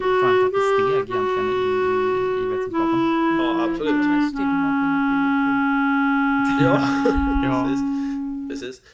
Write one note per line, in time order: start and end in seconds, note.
0.00 0.50 F#4
0.50 1.04 G4
1.08 2.70 F#4
2.70 3.78 E4
3.83 4.31 D4
4.31 8.63 C#4